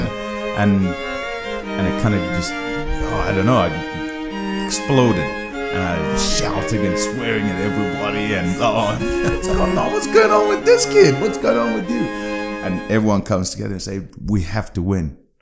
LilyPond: <<
  \new Staff \with { instrumentName = "violin" } { \time 4/4 \tempo 4 = 147 dis''2 f''2 | dis''4 f''2 g''4~ | g''2~ g''8 ais''4 gis''8~ | gis''4. f''4 dis''4. |
cis''8 c''4 f''2~ f''8~ | f''4. fis''8 gis''4 ais''4 | gis''4. fis''8 f''2 | g''4 gis''2. | }
  \new Staff \with { instrumentName = "violin" } { \time 4/4 c''2 cis''4. c''8 | ais'4 c''4 ais'2~ | ais'2.~ ais'8 c''8~ | c''4. gis'4 ais'4 gis'8 |
g'8 gis'2.~ gis'8~ | gis'2 cis''2~ | cis''4 c''4 gis'2 | ais'4 c''2. | }
  \new Staff \with { instrumentName = "viola" } { \time 4/4 gis'2. ais'4 | dis'2 d'4 dis'4~ | dis'1~ | dis'4. cis'4 ais4 dis'8~ |
dis'4. cis'2~ cis'8~ | cis'4. dis'8 f'4 fis'8 f'8 | dis'8 cis'8 dis'4 cis'2~ | cis'4 dis'2. | }
  \new Staff \with { instrumentName = "cello" } { \time 4/4 gis2 cis'8 c'8 ais8 gis8 | g4 gis8 f8 ais4 dis4~ | dis4 dis'4. g4 gis8~ | gis4. cis'4 g4 dis8~ |
dis8 gis4 cis2~ cis8~ | cis2 cis'4 fis4 | gis2 cis4 cis'8 c'8 | ais4 gis2. | }
>>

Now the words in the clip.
and and and it kind of just oh I don't know, I exploded. And I shouting and swearing at everybody and oh, what's going on? What's going on with this kid? What's going on with you? And everyone comes together and say, we have to win.